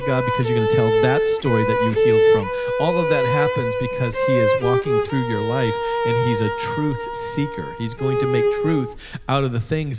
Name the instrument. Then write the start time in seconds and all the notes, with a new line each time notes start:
violin
0.00 B4
0.44 A4
1.44 B4
1.94 A4
2.42 B4
4.13 C5
4.60 G4
4.84 G#4
5.08 A#4
7.96 G#4